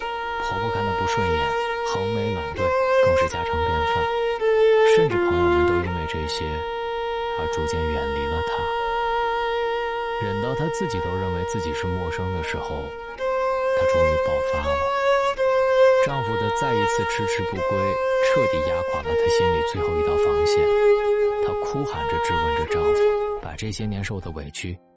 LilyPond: \new Staff \with { instrumentName = "violin" } { \time 4/4 \tempo 4 = 82 ais'2.~ ais'8 c''8~ | c''8 ais'4. a'4 f'4 | ais'1~ | ais'1~ |
ais'2 c''2 | cis''4 c''4 ais'2 | c''2 ais'4 gis'4~ | gis'2 ais'4 gis'4 | }